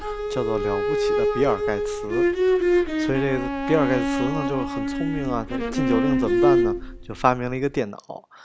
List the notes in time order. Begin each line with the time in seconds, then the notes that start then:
0.00 G#4
2.09 F4
2.34 F#4
2.60 F4
2.86 D#4
3.12 C#4
5.50 C4
5.59 A#3
5.73 C4
6.26 F4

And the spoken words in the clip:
叫做《了不起的比尔盖茨》。所以这个比尔盖茨呢，就是很聪明啊，在禁酒令怎么办呢？就发明了一个电脑，